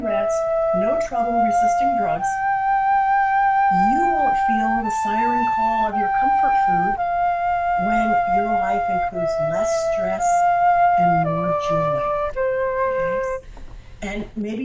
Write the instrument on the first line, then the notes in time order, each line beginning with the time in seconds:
flute
0.00 E5
1.10 F5
2.16 G5
4.82 A5
5.91 G5
6.97 F5
9.12 E5
10.18 F5
11.24 D5
12.35 C5